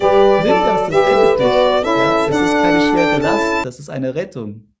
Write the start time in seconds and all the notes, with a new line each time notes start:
0.00 G3 G4 B4 D5
0.46 F#3 A4
0.90 G3 G4 B4 E5
1.14 A3
1.39 B3 F#4 D5
1.82 C#4 E4 A4 E5
2.29 D4 F#5
2.96 G5
3.20 C#4 E4 A5